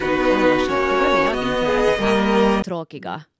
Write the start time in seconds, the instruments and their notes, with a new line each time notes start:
0.00 cello B3, viola D#4, violin F#4 B4
0.67 cello A#3, viola C#4, violin C#5
1.31 viola B3, cello B3, violin D#5
1.65 violin G#4
1.98 cello G3, viola A#3, violin A#4